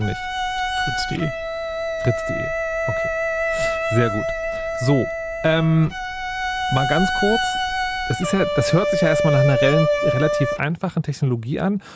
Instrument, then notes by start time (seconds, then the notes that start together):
violin
0.00 F#5
1.19 E5
5.89 F#5
8.23 D5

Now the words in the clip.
nicht? Fritz.de. Fritz.de, okay. Sehr gut. So, ähm, mal ganz kurz. Das ist ja, das hört sich ja erstmal nach einer rel relativ einfachen Technologie an